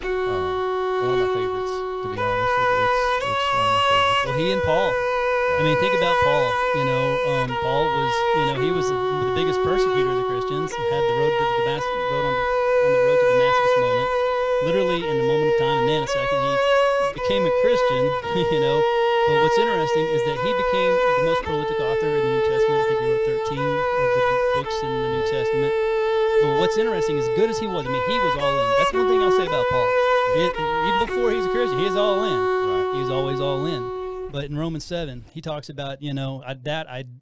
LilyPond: \new Staff \with { instrumentName = "violin" } { \time 4/4 \tempo 4 = 56 fis'2 b'4 cis''4 | b'2. ais'4 | fis'2 ais'4 b'4~ | b'2 ais'4 cis''4 |
b'4 ais'2 b'4 | a'2 b'4 a'4~ | a'2 b'8 cis''8 fis'8 b'8~ | b'8 ais'8 fis'2. | }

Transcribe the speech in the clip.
uh, one of my favorites, to be honest. It, it's it's one of my favorites. Well, he and Paul. Yeah. I mean, think about Paul. You know, um, Paul was, you know, he was the, the biggest persecutor of the Christians. Had the road to the Damas- road on on the road to Damascus moment, literally in the moment of time, in nanosecond, he became a Christian. You know, but what's interesting is that he became the most prolific author in the New Testament. I think he wrote thirteen of the books in the New Yeah. Testament. But what's interesting, as good as he was, I mean, he was all in. That's one thing I'll say about Paul. Yeah. It- even before he was a Christian, he was all in. Right. He was always all in. But in Romans seven, he talks about you know I, that I